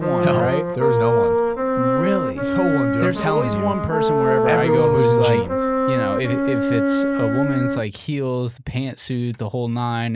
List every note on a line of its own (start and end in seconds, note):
0.00 0.77 F3
0.79 1.55 A#3
1.55 2.33 C4
2.35 3.13 C#4
3.13 3.90 G#3
3.90 4.66 A3
4.66 5.44 A#3
5.48 6.23 C4
6.23 7.79 C#4